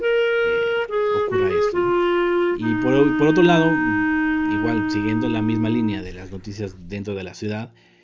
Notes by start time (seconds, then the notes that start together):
0.00 A#4
0.88 G#4
1.29 F#4
1.49 G#4
1.72 F4
2.59 D#4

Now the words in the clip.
eh, ocurra esto, ¿no? Y por, otro lado, igual siguiendo la misma línea de las noticias dentro de la ciudad,